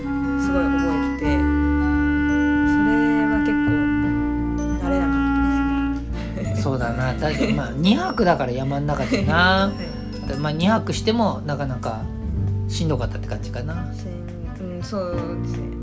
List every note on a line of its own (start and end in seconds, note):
0.00 1.19 C#4
1.19 4.79 D4
4.79 5.99 C#4
5.99 15.59 A3